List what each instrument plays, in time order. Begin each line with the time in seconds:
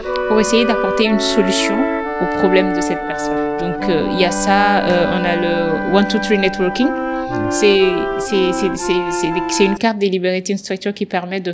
0.00 bassoon B3, clarinet F#4, oboe B4, flute D5
0.54 clarinet G4
1.01 bassoon C#4, clarinet F#4, oboe A4, flute E5
1.55 clarinet E4
2.02 clarinet D4, bassoon D4, flute F#5
3.05 bassoon D3
3.79 bassoon G3, oboe B4
4.03 flute G5
6.78 bassoon C4, clarinet E4, oboe C5
7.28 bassoon D4, clarinet F4
7.78 bassoon E4, clarinet G4
8.26 bassoon C4, clarinet E4
8.77 clarinet F4, bassoon F4, flute A5
9.27 clarinet E4